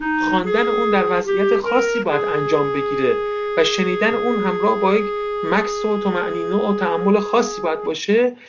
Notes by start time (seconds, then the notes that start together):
0.00 D#4
0.43 G#4
1.25 G4
1.62 A#4
2.07 G#4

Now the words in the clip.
خواندن اون در وضعیت خاصی باید انجام بگیره و شنیدن اون همراه با یک مکس و تمعنینه و تعمل خاصی باید باشه